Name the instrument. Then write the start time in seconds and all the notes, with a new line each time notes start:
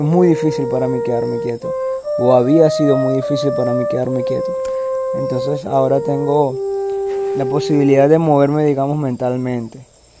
horn
0.00 A#4
1.61 C5
2.03 D5
2.42 D#5
3.21 D5
4.03 C5
5.68 A#4
6.48 G4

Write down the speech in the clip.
muy difícil para mí quedarme quieto. O había sido muy difícil para mí quedarme quieto. Entonces ahora tengo la posibilidad de moverme, digamos, mentalmente.